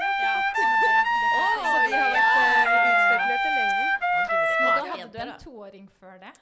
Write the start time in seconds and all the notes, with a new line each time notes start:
0.00 G5
0.54 A5
1.04 A#5
1.63 A5
1.90 G5
2.14 A5
2.65 F5
3.18 G5
4.01 F5
4.28 E5